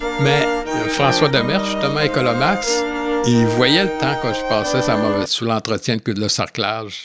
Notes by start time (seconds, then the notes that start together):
0.00 A#3 D4 A#4 F5
0.65 D#3 D#4 G5
0.96 F3 D4
1.32 G3 D#4 D#5
1.96 G#3 C5 F5
2.63 A#3 D4 A#4
3.26 D#3 D#4 G5
3.94 D#4
4.28 C5
4.61 B3 D4 D5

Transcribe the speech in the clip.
Mais euh, François Demers, justement, Écolomax, il voyait le temps que je passais sous l'entretien de le sarclage.